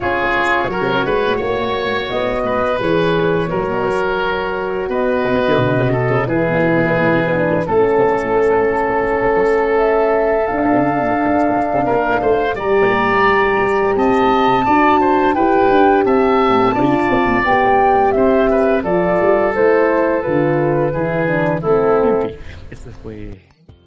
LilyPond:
<<
  \new Staff \with { instrumentName = "flute" } { \time 4/4 \tempo 4 = 86 cis''2. dis''4 | cis''2. dis''4~ | dis''4 b'2 a'4~ | a'2 e''4 f''4~ |
f''2 ais''2 | a''2 g''4 a''4~ | a''4 g''4 e''4 d''4 | c''4 b'2 a'4 | }
  \new Staff \with { instrumentName = "oboe" } { \time 4/4 gis'4 ais'8 b'8 cis''4. b'8~ | b'4 ais'2 b'4~ | b'8 a'8 gis'2 a'4~ | a'1~ |
a'4 ais'8 c''8 d''2 | dis''4 d''8 c''8 b'4 e''4 | d''2 c''8 b'8 a'4~ | a'2 gis'4 e'4 | }
  \new Staff \with { instrumentName = "horn" } { \time 4/4 f'4 fis'2. | gis'4 fis'2.~ | fis'4 e'4. d'8 cis'4~ | cis'2. d'4~ |
d'2 g'2~ | g'4 fis'4 g'2 | f'4 g'2 f'4 | e'4 f'4 e'8 d'8 c'4 | }
  \new Staff \with { instrumentName = "tuba" } { \time 4/4 cis'4 fis8 gis8 ais4 b4 | e4 fis2 b4 | b,4 e2 a4~ | a2. d'4~ |
d'4 ais8 a8 g2 | c'4 d'4 e'8 d'8 c'4 | d'8 c'8 b4 c'4 f8 g8 | a4 d4 e4 a4 | }
>>